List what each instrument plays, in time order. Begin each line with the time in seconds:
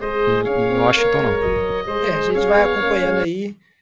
0.00 tuba G#3, horn G#4, oboe C5 D#5
0.44 tuba C#4, oboe C#5 F5
0.69 tuba C4
0.93 tuba A#3, horn A#4
1.19 tuba G#3
1.41 tuba F#3, oboe D#5
1.86 tuba G#3, horn G#4, oboe C5
2.33 tuba C#4, oboe C#5 F5
2.57 tuba B3
2.79 tuba A#3, horn C#4
3.02 tuba G#3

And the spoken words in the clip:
em, em, Washington, não. É, a gente vai acompanhando aí.